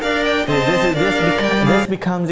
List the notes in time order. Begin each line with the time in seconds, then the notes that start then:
0.00 D4 A#4 D5 F5
0.23 G5
0.46 C4 C5 D#5 A5
0.93 D4 A#4 D5 F5
1.39 G3 G5
1.64 G#4 F5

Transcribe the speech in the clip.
this, this, this becomes